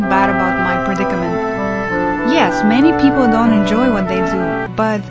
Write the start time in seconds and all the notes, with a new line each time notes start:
0.00 C3 C4 G4 E5
0.64 C4
0.94 B3
1.22 A3 A4
1.55 G3
1.87 F3 D4 A5
2.15 E3
2.47 G4 G5
2.78 D3 A4 F#5
3.12 F#4
3.43 G3 B4 E5
4.05 A3 C#4 A4
4.38 G4